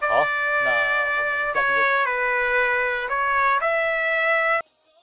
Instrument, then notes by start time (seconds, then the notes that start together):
trumpet
0.01 D5
1.54 C#5
2.05 B4
3.08 C#5
3.61 E5